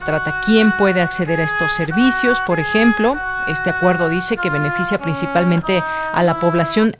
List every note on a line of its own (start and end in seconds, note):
0.00 1.25 F#4
1.26 1.88 G#4
1.89 2.49 F#4
2.49 3.12 G#4
3.12 4.36 F#4
4.36 4.98 F4
4.98 5.61 C#4
5.61 6.24 D#4
6.26 6.87 E4